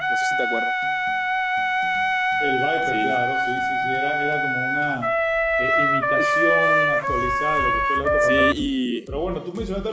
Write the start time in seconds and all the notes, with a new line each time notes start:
0.00 F#5
5.01 E5
6.01 D5
7.02 C#5
8.04 D5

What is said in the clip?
No sé si te acuerdas. El Viper, Sí. claro, sí, sí, sí, era, era como una eh, imitación actualizada de lo que fue el auto Sí, y- Pero bueno, tú mencionaste